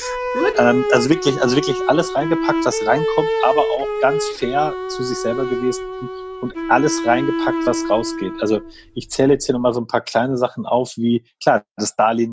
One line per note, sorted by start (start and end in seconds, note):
0.00 0.54 B4
0.54 1.09 G#4
1.09 2.18 F#4
2.19 2.70 E4
2.70 3.79 A4
3.80 4.35 G#4
4.40 6.54 F#4
6.54 8.72 E4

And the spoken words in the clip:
Gut. Ähm, also wirklich, also wirklich alles reingepackt, was reinkommt, aber auch ganz fair zu sich selber gewesen und alles reingepackt, was rausgeht. Also ich zähle jetzt hier nochmal so ein paar kleine Sachen auf, wie klar, das Darlehen